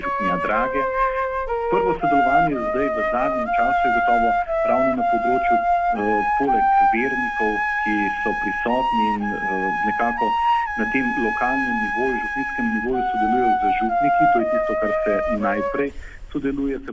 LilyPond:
\new Staff \with { instrumentName = "flute" } { \time 4/4 \tempo 4 = 121 cis''4 c''2 ais'4 | f''4 dis''2 f''4~ | f''4 e''4 f''2 | gis''4 g''4 gis''2~ |
gis''4. ais''4 gis''4.~ | gis''8 ais''4 gis''2~ gis''8~ | gis''2 fis''2 | f''4 dis''2 cis''4 | }